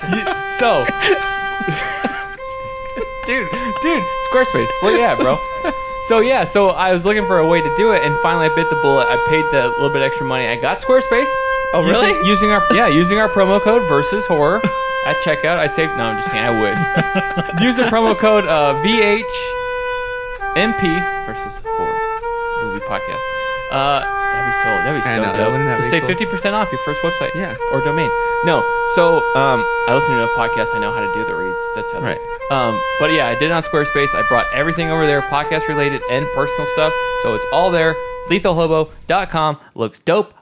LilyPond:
\new Staff \with { instrumentName = "oboe" } { \time 4/4 \tempo 4 = 50 g'2 c''2~ | c''2 ais'2~ | ais'4 c''4 d''4 b'4 | c''4 g'2 c''8 a'8 |
b'4 g'4 a'8 ais'8 c''4 | g'4 a'8. ais'16 c''4 ais'4~ | ais'2. c''4 | d''4 g'8 a'8 b'2 | }